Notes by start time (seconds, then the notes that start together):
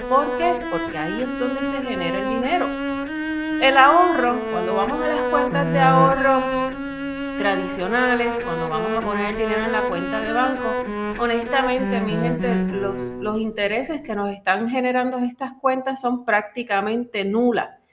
0.00 B3
0.61 E4
0.91 D#4
1.22 C#4
1.83 C4
2.45 C#4
3.07 D#4
3.68 E4
4.27 A3
4.90 B3
5.51 E3
6.13 C4
6.72 C#4
7.79 A#3
8.41 B3
8.70 A3
9.03 G#3
9.33 A3
9.63 B3
9.92 C#4
10.25 D4
10.56 B3
10.85 G#3
11.16 A#3
11.46 B3
11.77 G3
12.09 E3
12.39 F#3
12.71 B2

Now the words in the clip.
¿Por qué? Porque ahí es donde se genera el dinero. El ahorro, cuando vamos a las cuentas de ahorro tradicionales, cuando vamos a poner el dinero en la cuenta de banco, honestamente, mi gente, los, intereses que nos están generando estas cuentas son prácticamente nulas.